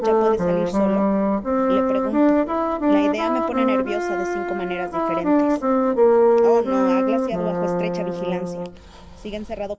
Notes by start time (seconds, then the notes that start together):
0.00 A3
0.38 F3
0.71 G3
1.43 C4
2.11 D4
2.46 E4
2.80 D4
3.17 E4
3.51 C4
3.84 F4
4.92 E4
5.23 D4
5.61 C4
5.95 A#3
6.64 C4
7.31 F3